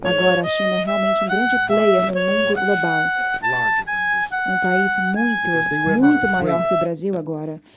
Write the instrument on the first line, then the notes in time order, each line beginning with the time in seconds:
clarinet
0.03 C#5
0.43 D#5
0.86 E5
1.29 F#5
1.68 E5
2.14 C#5
2.55 F#5
3.41 A5
3.86 G#5
4.30 F#5
5.14 G#5
6.00 F#5
6.45 E5